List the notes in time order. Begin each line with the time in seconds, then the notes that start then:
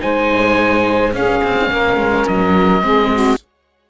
0.00 G#3 D#4 C5 G#5
1.12 C#4 G#4 F5
1.43 C4
1.70 A#3 A#4
1.96 G#3
2.27 F#3 D#5
2.81 G#3 C4 G#4
3.12 F#4